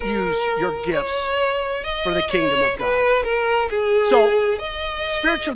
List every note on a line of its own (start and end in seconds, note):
0.00 0.91 A#4
0.91 1.83 C#5
1.83 2.30 D#5
2.30 2.76 C#5
2.79 3.23 B4
3.23 3.69 A#4
3.69 4.58 G#4
4.58 5.50 D#5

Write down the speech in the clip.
use your gifts for the kingdom of God. So, spiritual